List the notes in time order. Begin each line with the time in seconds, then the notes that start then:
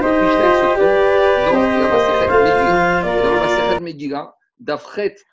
0.00 D#4 G4 C5 D#5
0.42 F4
0.75 G4 B4 D5
1.50 C4 C5 D#5
1.90 A#3
2.28 A3 F4 F5
2.66 F3
3.02 A#3 A#4 D5